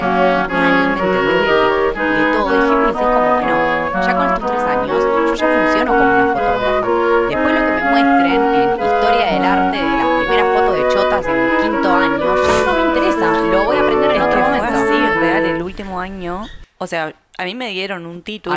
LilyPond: <<
  \new Staff \with { instrumentName = "flute" } { \time 4/4 \tempo 4 = 123 fis'4 cis''2 dis''8 cis''8 | b'4 cis''4 dis''4 cis''4~ | cis''4 b'4 cis''4 dis''4 | fis''4 f''8 dis''8 cis''4 dis''4 |
f''4 fis''4 f''4 fis''4 | gis''4 fis''4 dis''4 b'4 | cis''4 d''4 e''8 d''8 cis''4 | d''2 cis''4 b'4 | }
  \new Staff \with { instrumentName = "oboe" } { \time 4/4 cis'4 gis'4 ais'2 | gis'4 fis'8 e'8 dis'4 gis'4 | fis'8 e'8 dis'4 cis'4 gis'4 | fis'4 b'4 ais'4 gis'4~ |
gis'4 ais'4 b'4 ais'4 | cis''2 b'4 gis'4 | ais'4 b'2 a'8 cis''8 | b'8 a'8 gis'4 a'2 | }
  \new Staff \with { instrumentName = "clarinet" } { \time 4/4 ais4 cis'4 fis'4 g'4 | dis'4 cis'4 b2 | ais4 b4 fis'8 e'8 dis'4 | cis'4 gis'8 fis'8 f'4 dis'4 |
cis'2 gis'4 cis'4 | e'4 fis'2 e'4~ | e'4 fis'4 e'2 | fis'4 b4 cis'8 d'8 e'4 | }
  \new Staff \with { instrumentName = "bassoon" } { \time 4/4 fis4 f4 fis8 e8 dis4 | gis4 ais4 b4 e4 | fis4 gis4 ais4 b4 | ais4 gis4 ais4 c'4 |
cis'4 ais4 gis4 fis4 | cis'8 b8 ais4 b4 e'8 dis'8 | cis'4 b8 a8 gis4 a4 | d4 e4 a4 e4 | }
>>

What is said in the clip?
el final, ¿me entendés? De, de- de todo. Y Géminis es como, bueno, ya con estos tres años, yo ya funciono como una fotógrafa. Después lo que me muestren en Historia del Arte de las primeras fotos de chotas en quinto año, ya no me interesa, lo voy a aprender en es otro que momento. fue así, real, el último año. O sea, a mí me dieron un título.